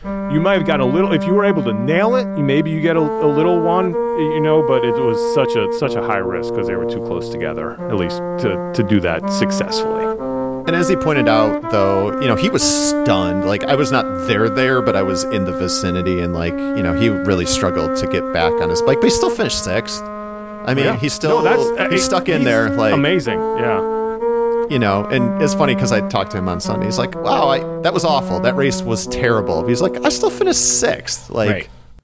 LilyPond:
\new Staff \with { instrumentName = "bassoon" } { \time 4/4 \tempo 4 = 62 g2. a4 | ais2 ais,2 | f4. g8 a8 c8 c'8 d'8 | e'8 c'8 d'4 c'2~ |
c'4 cis'4 c'4 ais4 | gis2 ais8 c'8 cis'4 | a4 ais8 gis8 g4 gis8 fis8 | e4 fis4 b,2 | }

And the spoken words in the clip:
you might have gotten a little if you were able to nail it maybe you get a, a little one you know but it was such a such a high risk because they were too close together at least to to do that successfully And as he pointed out, though, you know, he was stunned. Like I was not there, there, but I was in the vicinity, and like, you know, he really struggled to get back on his bike, but he still finished sixth. I mean, Yeah. he's still No, that's- he's uh, stuck in he's there, like amazing yeah you know. And it's funny because I talked to him on Sunday. He's like, "Wow, I that was awful. That race was terrible." But he's like, "I still finished sixth. Like, Right.